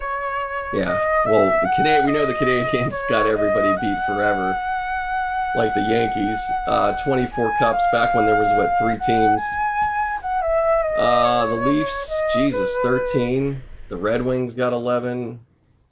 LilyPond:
\new Staff \with { instrumentName = "flute" } { \time 4/4 \tempo 4 = 144 cis''2 dis''4 e''4 | fis''4 dis''2 cis''4 | dis''4 fis''2.~ | fis''1~ |
fis''4. gis''4 f''4.~ | f''4. fis''4 gis''4.~ | gis''8 fis''8 e''4 dis''4 cis''4~ | cis''4 dis''4 b'2 | }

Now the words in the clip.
yeah. Well, the Canadian. We know the Canadiens got everybody beat forever. like the Yankees. Uh, 24 cups back when there was what three teams. Uh, the Leafs, Jesus, 13. The Red Wings got 11.